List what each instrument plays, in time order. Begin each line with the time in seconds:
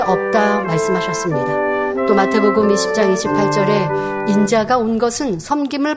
0.00 tuba G3, trombone G4, horn B4, trumpet D5
0.34 trombone F4
0.64 tuba A3, trombone E4, horn A4, trumpet C5
1.30 tuba B3, trombone D4, horn G4, trumpet D5
1.93 tuba C4, trombone C4, trumpet E5
2.58 tuba F#3, horn A4, trumpet D5
2.93 trombone A3
3.22 tuba D3, trombone D4, horn G4, trumpet C5
3.56 horn F#4
3.87 tuba G3, horn G4, trumpet B4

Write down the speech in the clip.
없다 말씀하셨습니다. 또 마태복음 20장 28절에 인자가 온 것은 섬김을